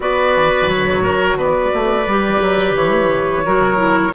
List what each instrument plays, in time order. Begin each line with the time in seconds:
0.00 bassoon B3, clarinet F#4, oboe B4, flute D5
0.67 bassoon F#3, flute C#5
1.02 oboe A#4
1.36 bassoon B3, oboe B4, flute D5
1.73 bassoon A3
2.06 bassoon G3, clarinet G4
2.41 bassoon F#3
2.74 bassoon E3, flute C#5
3.45 bassoon F#3, clarinet F#4, oboe A#4
3.76 clarinet E4